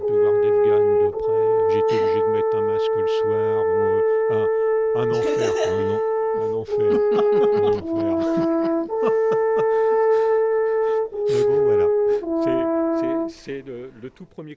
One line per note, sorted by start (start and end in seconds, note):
0.00 1.11 G#4
1.13 6.68 A4
6.68 7.79 G#4
7.79 8.88 E4
8.88 11.11 A4
11.12 12.21 G#4
12.21 13.32 E4